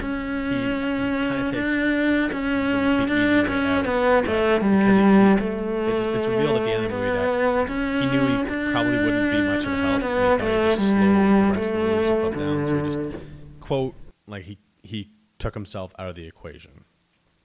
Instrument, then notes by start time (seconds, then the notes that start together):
cello
0.00 C#4
1.53 D4
2.32 C#4
3.08 D4
3.47 C#4
3.84 B3
4.26 A3
4.60 G3
5.39 A3
6.90 B3
7.67 C#4
8.48 D4
9.63 C#4
10.01 B3
10.40 A3
10.77 G3
11.55 A3
12.34 D3